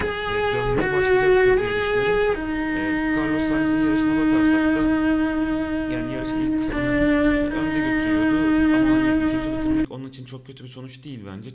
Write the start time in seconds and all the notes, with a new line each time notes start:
0.00 G#4
0.80 F#4
1.57 G#4
2.34 D#4
6.72 D4
7.50 D#4